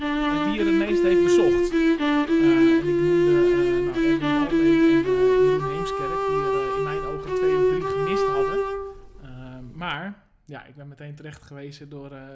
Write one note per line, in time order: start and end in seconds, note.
0.00 0.56 D4
0.58 0.86 E4
0.87 1.71 F4
1.71 1.98 E4
1.98 2.26 D4
2.28 2.82 E4
2.82 3.93 F4
3.94 4.20 E4
4.20 4.48 D4
4.50 5.04 E4
5.04 5.59 F#4
5.59 7.26 G4
7.27 7.81 F#4
7.81 8.92 G4